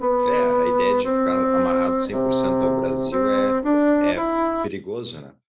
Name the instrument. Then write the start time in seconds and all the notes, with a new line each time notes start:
bassoon
0.00 B3
1.03 C4
2.11 C3
3.10 C4
3.63 D4
4.16 E4